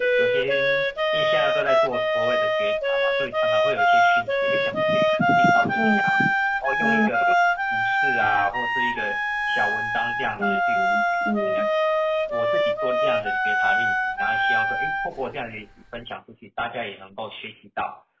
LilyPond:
\new Staff \with { instrumentName = "clarinet" } { \time 4/4 \tempo 4 = 127 b'4 cis''4 dis''4. e''8 | dis''2 cis''4 dis''4 | f''4 cis''4 dis''4 f''4 | g''2 gis''4 f''4 |
g''2 ais''4 gis''4~ | gis''2 f''2 | dis''2 d''4 dis''4 | fis''2 g''2 | }